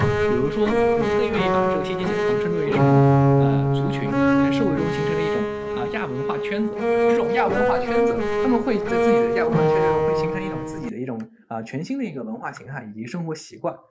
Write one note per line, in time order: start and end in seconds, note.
0.00 0.67 G#3
0.68 1.01 A#3
1.01 1.35 G#3
1.36 2.05 F#3
2.05 2.74 G#3
2.75 4.11 C#3
4.11 4.75 C#4
4.75 6.79 G#3
6.79 7.48 A#3
7.53 7.86 B3
7.86 8.19 A#3
8.19 8.87 G#3
8.87 9.53 A#3
9.53 10.89 D#3